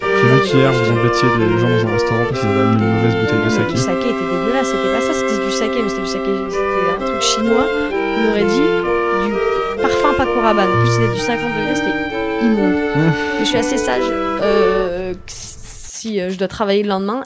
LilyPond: <<
  \new Staff \with { instrumentName = "oboe" } { \time 4/4 \tempo 4 = 129 d''4 f''4 d''4 c''4 | d''4 e''4 f''2 | e''1~ | e''2 d''4 e''4 |
f''4 g''4 f''4 d''4 | dis''4 f''4 d''2 | g''2. fis''4~ | fis''2 e''4 d''4 | }
  \new Staff \with { instrumentName = "violin" } { \time 4/4 ais'4 c''4. ais'8 a'16 ais'16 a'8 | ais'8. a'16 g'4 a'4. b'8 | c''1~ | c''2 b'4 c''4~ |
c''4 ais'4 a'4 ais'4~ | ais'4 c''4 ais'2~ | ais'2 a'2~ | a'4 b'2 a'4 | }
  \new Staff \with { instrumentName = "clarinet" } { \time 4/4 g'4 f'2.~ | f'4 c'2 f'4 | g'1~ | g'1 |
c'8 d'8 e'4 f'2 | g'4 f'2. | dis'2 e'4 d'4~ | d'2 e'4 fis'4 | }
  \new Staff \with { instrumentName = "tuba" } { \time 4/4 g4 a4 ais4 f4 | ais4 c'4 f4 d'4 | c'1~ | c'2 g4 c'8 ais8 |
a4 g4 f4 ais4 | a8 g8 a4 ais4 ais,4 | dis4 d'4 cis'4 d'4~ | d'8 cis'8 b8 a8 g4 a4 | }
>>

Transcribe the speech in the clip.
J'ai vu qu'hier, vous embêtiez des gens dans un restaurant parce qu'ils avaient amené une mauvaise bouteille Non, de mais saké. le saké était dégueulasse. C'était pas ça. C'était du saké, mais c'était du saké. C'était un truc chinois. On aurait dit du parfum Paco Rabanne. En plus, c'était du 50 degrés. C'était immonde. Mmh. Mais je suis assez sage euh, si euh, je dois travailler le lendemain.